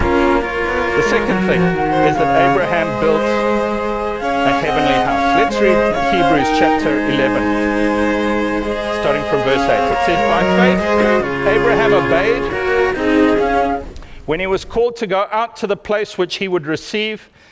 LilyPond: <<
  \new Staff \with { instrumentName = "flute" } { \time 4/4 \tempo 4 = 139 ais'4 cis''2. | fis''4 f''4 dis''2~ | dis''4.~ dis''16 f''4 fis''4 f''16~ | f''8. dis''4 f''4 g''4 gis''16~ |
gis''1 | dis''2 f''2 | dis''2 cis''2~ | cis''2 dis''4 f''4 | }
  \new Staff \with { instrumentName = "violin" } { \time 4/4 f'4 ais'2.~ | ais'8 c''8 cis''4 c''2~ | c''4.~ c''16 cis''4 dis''4 cis''16~ | cis''8. c''4 cis''8 c''8 ais'4 c''16~ |
c''1~ | c''2 cis''2~ | cis''4 c''4 gis'2~ | gis'4 ais'4 gis'2 | }
  \new Staff \with { instrumentName = "cello" } { \time 4/4 cis'4 f'2 fis'4~ | fis'4 gis'2.~ | gis'1~ | gis'2~ gis'8. dis'4~ dis'16~ |
dis'1 | gis'2. ais'4~ | ais'4 gis'8 fis'8 f'2~ | f'4 fis'4 dis'4 cis'4 | }
  \new Staff \with { instrumentName = "cello" } { \time 4/4 ais4. b8 ais8 gis8 fis8 f8 | dis4 cis4 gis2~ | gis4.~ gis16 cis'4 c'4 cis'16~ | cis'8. gis4 cis'4 dis'4 gis16~ |
gis1~ | gis2 cis'8 c'8 ais8 gis8 | fis4 gis4 cis2~ | cis4 ais4 c'4 cis'4 | }
>>